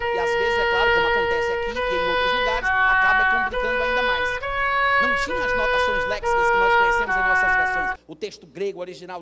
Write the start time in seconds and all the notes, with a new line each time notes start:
0.00 A#4
1.74 B4
2.61 F#4
3.52 B4
4.41 C#5
5.28 B4
6.22 A#4
7.06 F#4